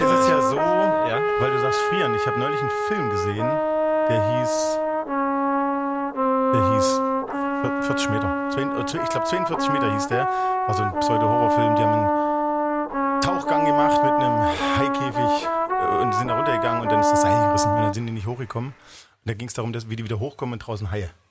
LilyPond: \new Staff \with { instrumentName = "trombone" } { \time 4/4 \tempo 4 = 107 c'4 dis'4 gis'2~ | gis'2 dis'2~ | dis'4 cis'2 c'4~ | c'4 cis'2. |
e'4 cis'4 fis'4. d'8~ | d'2. cis'4 | d'2 cis'4 d'8 e'8 | fis'4 e'4 d'2 | }